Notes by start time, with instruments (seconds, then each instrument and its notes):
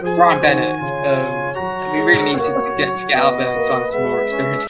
0.00 tuba F3, trombone G#4, horn C5, trumpet G#5
0.41 tuba D#3, trombone F#4
0.79 tuba C#3, trombone F4, horn C#5
1.54 tuba F#3, trombone F#4, trumpet A#5
1.95 tuba G#3
2.34 tuba A#3, trumpet C#5
2.76 tuba F#3
3.11 tuba B3, horn B4, trumpet D#5
3.54 tuba A#3
3.91 tuba G#3, trombone B3, trumpet E5
4.29 trombone C#4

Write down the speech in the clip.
Ryan Bennett. Um, we really need to, to get to get out there and sign some more experienced